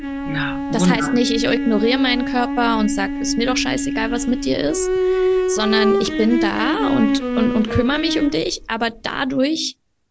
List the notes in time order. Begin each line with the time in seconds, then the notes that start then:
0.00 C#4
4.69 F#4
5.59 G4
6.07 D#4
6.29 E4
6.54 D#4
6.77 C#4
7.20 B3
7.67 A#3
7.92 D#4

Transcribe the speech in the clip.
Ja. Das wunderbar. heißt nicht, ich ignoriere meinen Körper und sage, ist mir doch scheißegal, was mit dir ist, sondern ich bin da und, und, und kümmere mich um dich, aber dadurch